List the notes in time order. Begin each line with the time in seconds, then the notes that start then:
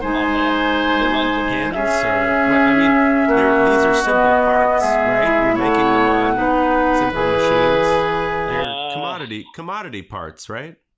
0.00 G#3 D#4 C5 G#5
1.71 C#4 G#4 E5
3.26 A#3 F#4
4.03 B3 D#5
4.79 G#3 G#4 E5
5.22 E4
5.55 A3 C#5 F#5
6.34 B3 D#4 B4
7.12 E3 G#4 G#5